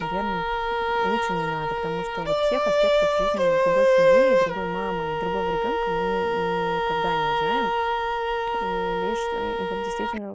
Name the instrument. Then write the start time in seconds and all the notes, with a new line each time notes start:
violin
0.00 A#4
2.25 D5
3.37 C5
4.49 A#4